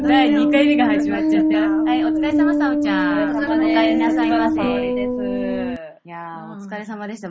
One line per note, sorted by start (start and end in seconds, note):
0.00 1.13 D4
1.13 2.28 D#4
2.29 3.42 D4
3.42 4.58 D#4
4.60 5.76 B3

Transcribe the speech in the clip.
第2回目が始まっちゃったよ。うんはい、お疲れ様、さおちゃん。お疲れ様です。お帰りなさいませ。お疲れ様です。いやー、うんお疲れ様でした。